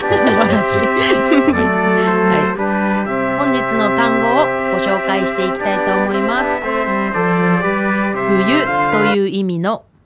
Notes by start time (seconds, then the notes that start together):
0.00 B3 D4 G4 D5
0.51 C4 E5
1.52 F#3 A3 A4 D5
2.06 C5
2.55 G3 D4 G4 B4
3.05 C3 C4 E5
4.58 C4
5.58 B3 D4 D5
6.11 C4 E5
6.34 B3 D4
6.62 A3 C4 C5
6.86 G3
7.13 F3 A4 D5
7.60 G3 G4 B4
8.13 C3 C5 E5
8.65 D3 F4 F5
8.91 B4